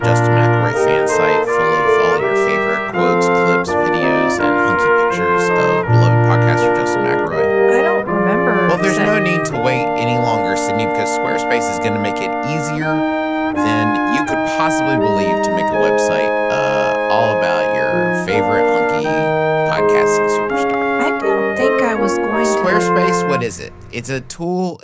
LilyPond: <<
  \new Staff \with { instrumentName = "trumpet" } { \time 4/4 \tempo 4 = 82 ais'4. c''8 d''4 e''4 | f''4 d''4 ais'4 c''4 | ais'2 dis''4 d''4 | dis''4 f''2.~ |
f''4. g''4 gis''4 g''8~ | g''8 ais''4 gis''2~ gis''8~ | gis''4 f''4 g''4 c''4 | f''4 dis''4 cis''4 c''4 | }
  \new Staff \with { instrumentName = "horn" } { \time 4/4 f'4 g'8 a'8 ais'2 | a'4 f'4. ais'8 a'4 | f'2 g'4 gis'4 | ais'1~ |
ais'1~ | ais'4. c''2~ c''8~ | c''4 ais'2 gis'4~ | gis'4 ais'8 c''8 f'8 g'8 a'4 | }
  \new Staff \with { instrumentName = "trombone" } { \time 4/4 d'4 dis'4 f'4 g'4 | c'4 d'8 dis'8 f'4. dis'8 | d'2 ais4 f'4 | g'4 d'2.~ |
d'4. dis'4 f'4 dis'8~ | dis'1~ | dis'4 d'4 dis'2 | cis'4. c'8 cis'8 dis'8 f'4 | }
  \new Staff \with { instrumentName = "tuba" } { \time 4/4 ais,4 ais4. a8 g4 | f4 ais8 c'8 d'8 ais8 f4 | ais,4 ais8 gis8 g4 f4 | dis4 ais2.~ |
ais4. dis'4 d'4 dis'8~ | dis'8 g4 gis2~ gis8~ | gis8 f8 ais4 dis4 gis4 | cis'4 g8 a8 ais4 f4 | }
>>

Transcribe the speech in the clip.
Justin McElroy fan site full of all your favorite quotes, clips, videos, and hunky pictures of beloved podcaster Justin McElroy? I don't remember. Well, there's no need to wait any longer, Sydnee, because Squarespace is going to make it easier than you could possibly believe to make a website uh, all about your favorite hunky podcasting superstar. I don't think I was going to. Squarespace, what is it? It's a tool.